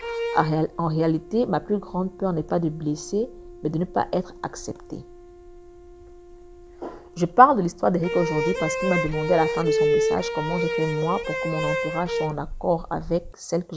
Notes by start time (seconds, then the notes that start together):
0.00 A#4
0.54 F4
8.03 A#4
8.55 C5
9.11 A#4
9.63 A4
10.19 A#4
11.24 C5
12.06 A#4